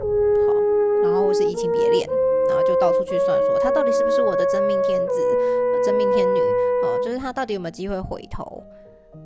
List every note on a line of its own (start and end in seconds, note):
0.00 1.53 G#4
1.53 2.04 A#4
2.07 3.07 C5
3.07 5.08 C#5
5.08 7.11 B4